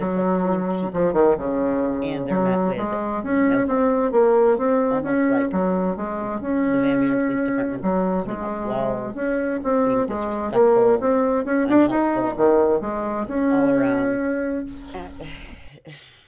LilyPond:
\new Staff \with { instrumentName = "bassoon" } { \time 4/4 \tempo 4 = 131 fis2 f8 dis8 cis4~ | cis4 fis4 gis4 cis'4 | c'4 ais4 c'4 cis'4 | fis4 gis4 cis'2~ |
cis'4 fis4 gis2 | cis'4 c'4 gis4 ais4 | c'4 cis'8 d'8 dis'4 dis4 | gis4 cis'2. | }